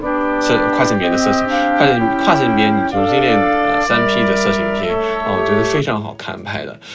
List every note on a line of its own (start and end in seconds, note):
0.00 0.97 B3
0.00 0.98 D4
0.00 2.91 G4
0.00 0.98 D5
0.98 1.45 C4
0.98 1.96 C4
0.98 1.47 D#5
1.45 1.94 D4
1.45 1.98 F5
1.96 2.93 C#4
1.96 2.93 E4
1.96 2.91 G5
2.91 3.88 D4
2.91 3.87 A4
2.91 4.84 D5
2.91 3.88 F5
3.87 4.85 G3
3.87 4.82 A#4
3.87 5.81 E5
4.82 5.30 A4
4.88 5.81 A3
4.88 5.81 C#5
5.34 5.81 G4